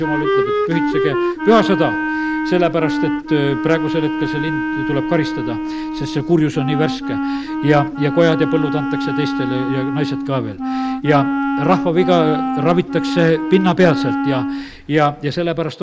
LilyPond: \new Staff \with { instrumentName = "clarinet" } { \time 4/4 \tempo 4 = 131 dis'8 g'8 gis'8 d'8 g'8 f'8 dis'4~ | dis'2 d'4 dis'4~ | dis'1~ | dis'2~ dis'16 c'4 cis'8.~ |
cis'16 dis'4 cis'2~ cis'8.~ | cis'2. c'4 | cis'2 c'2 | cis'4 dis'4 cis'2 | }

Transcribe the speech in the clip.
jumal ütleb, et pühitsege pühasõda, sellepärast et äh, praegusel hetkel see lind tuleb karistada, sest see kurjus on nii värske. ja, ja kojad ja põllud antakse teistele ja naised ka veel. ja rahva viga ravitakse pinnapealselt ja, ja, ja sellepärast